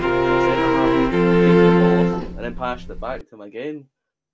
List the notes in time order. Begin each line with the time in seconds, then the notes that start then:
0.00 C3 C4 F4 A#4
0.56 E4
1.10 F3 F4 A4